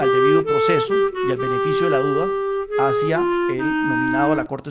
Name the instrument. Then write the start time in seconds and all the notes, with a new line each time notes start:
clarinet
0.00 G4
0.44 A4
0.88 G4
1.12 F#4
1.36 G4
2.68 G#4
3.13 F4
3.56 D#4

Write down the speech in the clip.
al debido proceso y al beneficio de la duda hacia el nominado a la Corte